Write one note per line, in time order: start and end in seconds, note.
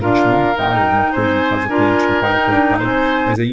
0.00 0.55 D4
0.00 0.55 F4
0.00 1.12 A#4
0.00 0.57 F5
0.55 1.67 D#4
0.55 1.12 D#4
0.55 1.12 G5
1.12 1.68 C4
1.12 1.68 C5
1.12 2.22 G#5
1.68 2.24 D4
1.68 2.26 F4
1.68 2.78 A#4
2.22 3.36 D#4
2.22 2.50 D#4
2.22 2.78 G5
2.50 2.78 D4
2.78 3.36 C4
2.78 3.34 C5
2.85 3.36 G#5